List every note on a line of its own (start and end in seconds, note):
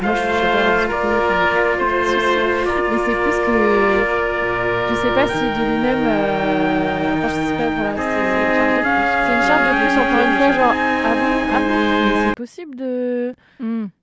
0.00 0.90 A3
0.00 5.29 F4
0.00 0.88 C5
0.00 0.90 F5
0.88 1.78 A#3
0.88 1.76 A#4
0.88 1.79 D5
1.78 2.66 A3
1.78 2.66 C5
1.78 2.65 C5
2.65 4.41 A#3
2.65 7.95 A#4
2.65 5.28 D5
4.41 5.29 A#2
5.28 7.96 D#3
5.28 8.83 D#4
5.28 7.93 G5
7.95 8.82 C4
7.95 11.48 G#4
7.95 8.84 D#5
8.82 10.58 C#4
8.82 9.72 F5
9.72 10.58 G5
10.58 11.47 C4
10.58 12.34 D#4
10.58 12.34 G#5
11.48 12.34 G#3
11.48 12.34 C5